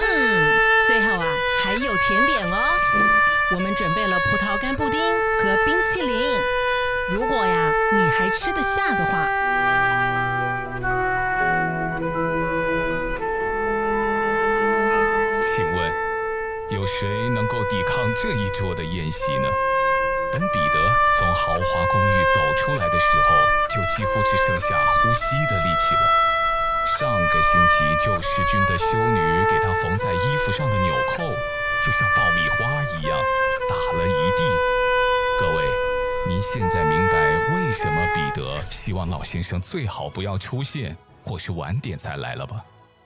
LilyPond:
\new Staff \with { instrumentName = "oboe" } { \time 4/4 \tempo 4 = 50 a'4 b'8 cis''8 d''4 cis''4 | a'4 b'4 a'4 g'4~ | g'4 fis'4 b'4 a'4~ | a'2 b'2 |
c''4 d''4 c''4 d''8. e''16 | c''8 d''8 e''4. d''4 cis''8 | a'4 b'8 c''8 d''4. c''8 | b'2~ b'8 a'4 gis'8 | }